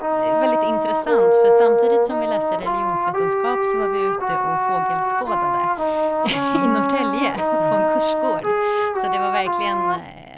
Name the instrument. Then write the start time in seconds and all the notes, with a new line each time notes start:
trombone
0.00 D#4
1.05 A#3
2.09 D#4
2.65 F4
3.13 G4
4.20 F#4
5.26 F4
5.77 D#4
6.31 C#4
7.36 D#4
8.42 G#4
8.95 F#4
9.45 F4